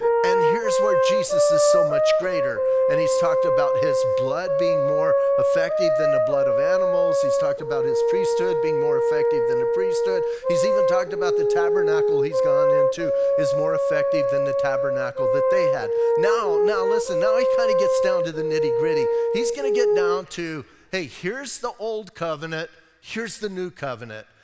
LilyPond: \new Staff \with { instrumentName = "horn" } { \time 4/4 \tempo 4 = 95 ais'4 c''4 d''4 dis''8 cis''8 | c''2. cis''4~ | cis''4 dis''4 cis''2 | ais'1~ |
ais'8 c''4 gis'2 c''8~ | c''8 cis''2.~ cis''8 | c''4 ais'4 gis'8 ais'8 c''4~ | c''4 ais'2 gis'4 | }